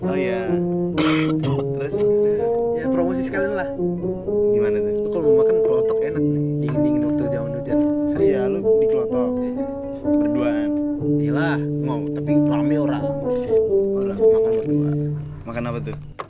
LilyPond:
\new Staff \with { instrumentName = "tuba" } { \time 4/4 \tempo 4 = 127 fis4 f4 dis4 cis4 | gis4 ais4 c'4 cis'4 | f8 fis8 gis2 a4~ | a4 d4~ d16 d'4 cis'8.~ |
cis'16 d'4 g4 a4 b8.~ | b16 cis'4 d'2 d8.~ | d2 d'4. cis'8 | b8 a8 g4 a4 d4 | }